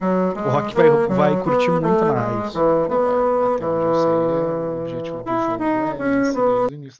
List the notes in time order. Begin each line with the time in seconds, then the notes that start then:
0.00 F#3
0.34 G#3
0.74 A#3
1.08 F#3
1.44 B3
1.82 A3
2.13 G#3
2.53 E3
2.88 B3
3.59 E3
5.25 E4
5.58 D#4
5.98 C#4
6.33 B3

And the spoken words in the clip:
O Rock vai, vai curtir muito na isso. Não, é, até onde eu sei, o objetivo do jogo é esse desde o início